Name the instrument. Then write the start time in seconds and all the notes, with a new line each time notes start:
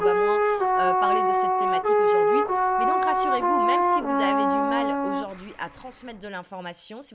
trombone
0.00 G#4
0.60 F#4
1.84 G#4
2.48 F#4
3.41 F4
4.02 C#4